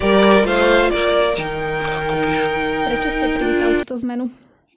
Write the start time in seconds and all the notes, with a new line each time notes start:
0.00 G3 G4 A#4 D5
0.42 A3 F4 C5 F5
0.90 A#3 A#4 D5
1.37 D#3 D#4 G5
2.96 D#4
3.39 D4 F4